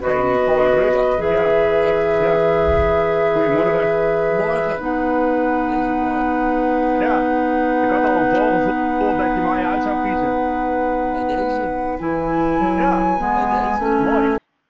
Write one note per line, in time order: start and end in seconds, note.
0.00 1.18 B3
0.00 1.17 F#4
0.00 14.38 B4
0.00 1.21 D#5
1.17 4.78 E3
1.17 4.77 G#4
1.17 4.79 E5
4.78 11.98 B3
4.78 11.98 D#4
4.78 11.99 F#5
11.98 12.59 E3
11.98 13.18 E4
11.98 14.38 G#5
12.59 13.19 F#3
13.18 13.79 G#3
13.18 13.78 B3
13.79 14.38 A3
13.79 14.38 C#4